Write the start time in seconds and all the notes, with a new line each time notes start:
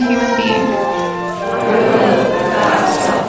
0.00 A#3 E4 C5 G5
0.44 A3 F4 A5
0.70 G3
0.92 F3
1.19 D5
1.28 E5
1.38 A#3 D5 G5
1.85 C4 E4 C5
2.31 F4 A5
2.56 D#4
2.78 D4 A#4 A#5
3.01 C4 C5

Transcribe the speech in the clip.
human being?